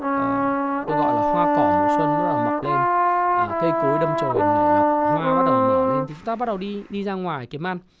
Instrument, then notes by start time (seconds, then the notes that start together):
trombone
0.00 C#4
0.89 D4
2.63 F4
3.48 E4
4.37 D4
5.21 C4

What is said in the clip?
uh, tôi gọi là hoa cỏ mùa xuân bắt đầu mọc lên. À, cây cối đâm chồi nảy lọc hoa bắt đầu mở lên thì chúng ta bắt đầu đi đi ra ngoài kiếm ăn.